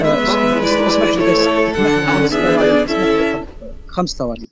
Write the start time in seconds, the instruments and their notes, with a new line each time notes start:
0.00 cello G#3, viola B3, violin B4 E5
0.61 viola E4, violin D5
1.18 cello A3, violin A4 C#5
1.73 cello D3, viola D4, violin F#5
2.02 viola C#4
2.29 viola B3, cello D4, violin G#4 E5
2.57 violin D5
2.86 cello C#4, viola E4, violin A4 E5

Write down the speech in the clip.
آه، الطرح والتطرق اسمح لي بس اسمح لي خمس ثواني اسمح لي خمس ثواني.